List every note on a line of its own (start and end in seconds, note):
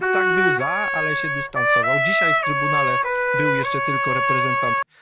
0.01 0.59 F#4
0.59 1.50 C#5
1.55 1.83 D5
1.83 2.42 E5
2.42 3.03 C#5
3.04 3.63 B4
3.63 4.83 C#5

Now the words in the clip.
tak był za, ale się dystansował. Dzisiaj w Trybunale był jeszcze tylko reprezentant